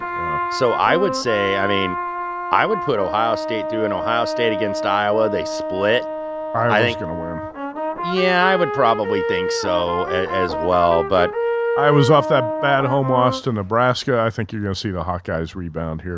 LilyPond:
\new Staff \with { instrumentName = "trombone" } { \time 4/4 \tempo 4 = 143 f'2 c'4 f'4~ | f'2. dis'4~ | dis'1~ | dis'1~ |
dis'2 cis'8 dis'8 f'8 g'8 | gis'4. ais'4. dis'8 f'8 | g'8 f'8 dis'8 f'8 g'8 gis'8 ais'4~ | ais'4 dis'4. cis'8 c'4 | }